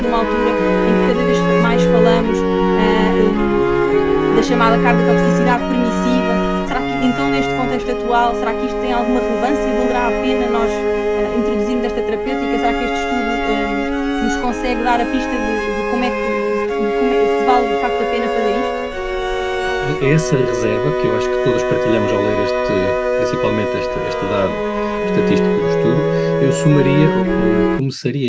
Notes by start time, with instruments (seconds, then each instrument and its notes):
0.00 cello G#3, viola D#4, violin G#4 B4
0.58 cello F#3
1.12 cello F3, viola C#4, violin C#5
1.71 violin B4
2.23 cello F#3, violin F#4 A#4
3.32 cello C#3, violin F4 G#4
3.91 cello D#3, violin F#4
4.46 cello F3, violin G#4 C#5
5.56 cello F#3, violin A#4 D#5
6.67 cello C#3, violin G#4 F5
7.80 cello G#3, viola C4, violin D#5
12.24 viola C#4, cello C#4, violin F5
13.91 violin F#5
14.47 cello C4, viola D#4, violin G#5
15.56 cello G#3, viola G#4, violin C5
16.68 cello C#4, violin C#5 F5
17.83 cello B3
18.90 cello A#3, viola F#4, violin F#5
20.00 cello B3, violin B4 D#5
23.91 cello A#3
24.46 cello G#3, viola G#4
25.02 cello F#3
25.59 cello E3, violin C#5
26.69 cello F#3, viola F#4, violin A#4
27.25 viola E4, violin G#4